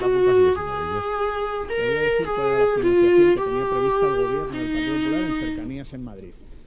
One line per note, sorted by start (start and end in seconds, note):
0.00 0.55 F#4
0.55 1.68 G#4
1.69 2.24 A#4
2.24 2.81 G#4
2.82 3.37 F4
3.37 4.50 G4
4.53 5.66 D#4